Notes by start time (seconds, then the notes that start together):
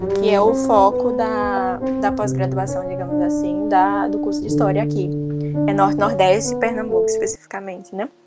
0.00 G3
0.45 C4
0.89 B3
1.80 C4
2.22 C3
2.66 C#4
3.08 D4
4.47 D3
5.54 D4
6.02 C#4
6.44 B3
6.88 A3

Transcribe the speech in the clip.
que é o foco da, da pós-graduação, digamos assim, da, do curso de História aqui. É Norte-Nordeste, Pernambuco especificamente, né?